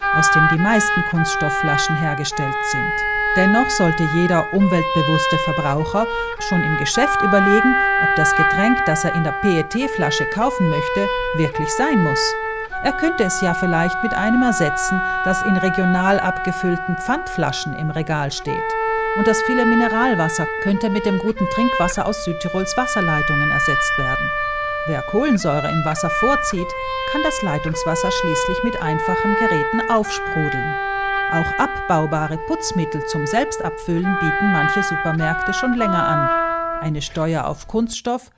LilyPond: \new Staff \with { instrumentName = "oboe" } { \time 4/4 \tempo 4 = 52 g'8 gis'8 g'4 gis'2 | c''4 ais'8 gis'8 g'2~ | g'8 a'8 b'4 a'4 fis'4~ | fis'1 |
a'2 ais'8 c''8 d''4~ | d''2 e''8 d''8 c''4 | b'4 a'4 g'2 | a'4. g'4 fis'8 e'4 | }